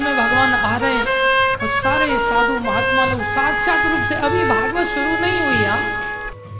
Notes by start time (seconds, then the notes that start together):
0.00 G#4
0.79 A#4
1.05 C5
1.59 C#5
1.82 C5
2.08 A#4
2.63 C5
3.18 G#4
4.22 A4
4.74 G#4